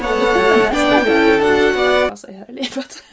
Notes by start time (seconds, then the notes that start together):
0.00 B3 A4 C#5 F#5
0.37 A3
0.70 B3 D4 D5 G5
1.04 C#4 E4 A4
1.40 D4 F#4 F#5
1.74 B3 D5